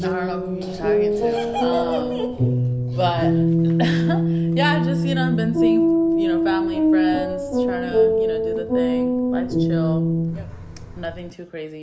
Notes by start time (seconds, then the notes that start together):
0.00 F#3
0.82 G#3
1.20 A#3
1.59 B3
2.39 B2
3.18 E3
5.54 E4
6.72 D#4
7.13 C#4
7.52 B3
7.91 A3
8.69 B3
9.51 E3